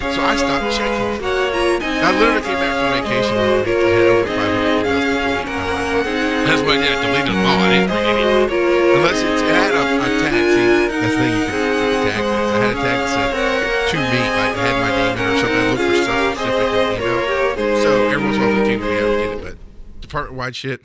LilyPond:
<<
  \new Staff \with { instrumentName = "violin" } { \time 4/4 \tempo 4 = 99 f''2 fis''8 ais''8 gis''4 | f''4 dis''4 cis''4 dis''4 | f''4 fis''2 f''4 | fis''8 f''8 dis''4 cis''4 dis''4 |
f''8 fis''8 gis''4 fis''2~ | fis''4 f''4 fis''4 gis''4 | f''4 fis''4 f''4 dis''4 | cis''4 c''4 ais'4 c''4 | }
  \new Staff \with { instrumentName = "violin" } { \time 4/4 cis''4 b'4 cis''4 dis''4 | cis''4 c''4 ais'4 gis'4~ | gis'4 ais'4 gis'2 | ais'4 c''4 ais'4 gis'4~ |
gis'4 ais'2 gis'4 | c''4 cis''2 dis''4 | cis''8 c''8 ais'4 gis'8 ais'8 c''4 | f'8 g'8 gis'4 ais'4 gis'4 | }
  \new Staff \with { instrumentName = "viola" } { \time 4/4 gis'2 fis'8 f'8 dis'4 | gis'4. fis'8 f'4 dis'4 | cis'2 dis'4 cis'4~ | cis'4 gis'8 fis'8 f'4 dis'4 |
cis'8 dis'8 f'4 dis'2 | gis'2 ais'4 gis'4~ | gis'4 cis'8 dis'8 f'8 g'8 gis'4 | ais'4 dis'2. | }
  \new Staff \with { instrumentName = "cello" } { \time 4/4 cis'4 gis4 ais4 c'4 | cis'4 gis4 ais4 c'4 | cis'4 ais4 c'4 cis'4 | fis4 gis4 ais4 c'4 |
cis'4 d'4 dis'4 c'4 | gis4 cis'4 c'8 ais8 c'4 | cis'4 ais8 c'8 cis'4 c'4 | ais4 gis4 g4 gis4 | }
>>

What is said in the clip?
So I stopped checking it. I literally came back from vacation one week and had over 500 emails to delete out of my box. That's what I did. I deleted them all. I didn't read any of them, unless it's. I had a, a tag. See, that's the thing. You can you can tag things. I had a tag that said to me, like had my name in it or something. I'd look for stuff specific in the email. So every once in a while, if it came to me, I would get it. But department wide shit.